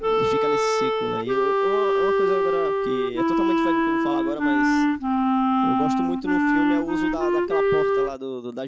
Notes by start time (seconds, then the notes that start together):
0.00 A4
1.25 G4
3.13 E4
4.36 D4
4.98 C4
6.22 D4
6.84 D#4
7.16 F4
7.47 G4